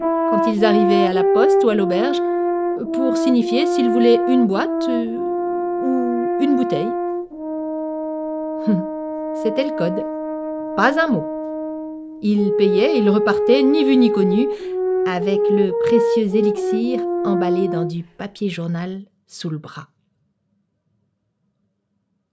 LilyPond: \new Staff \with { instrumentName = "horn" } { \time 4/4 \tempo 4 = 107 e'4 f'4 g'4 f'4~ | f'4 e'4 f'2 | e'4 f'2.~ | f'4 dis'2.~ |
dis'1~ | dis'2 gis'2~ | gis'2 fis'4 gis'4 | ais'4 gis'8 fis'8 f'2 | }